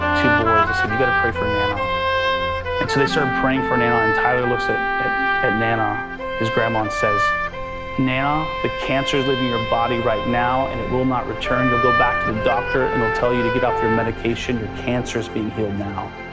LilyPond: \new Staff \with { instrumentName = "oboe" } { \time 4/4 \tempo 4 = 136 d'4 e'8 fis'8 g'4 b'4 | c''2 b'8 a'8 g'4 | a'2 g'2~ | g'2 c''4. d''8~ |
d''4 c''2.~ | c''1~ | c''2 d''2 | c''8 b'8 a'4 b'4 a'4 | }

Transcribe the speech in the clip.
two boys, I said, you got to pray for Nana. And so they started praying for Nana, and Tyler looks at, at, at Nana, his grandma, and says, Nana, the cancer is leaving your body right now and it will not return. You'll go back to the doctor and they'll tell you to get off your medication. Your cancer is being healed now.